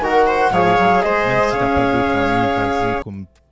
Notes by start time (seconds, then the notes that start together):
0.00 D#3 F#4 A#4 F#5
0.27 C5
0.51 F3 G#4 C#5 F5
0.79 F#3
1.02 G#3 C5 D#5
1.50 C#4 C#5 F5